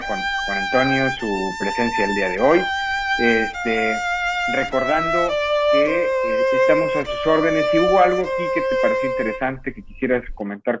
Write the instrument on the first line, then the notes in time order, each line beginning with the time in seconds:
violin
0.00 G5
1.19 A5
2.37 G5
3.53 F5
4.72 E5
5.28 D5
5.87 C5
7.05 D5
8.24 C5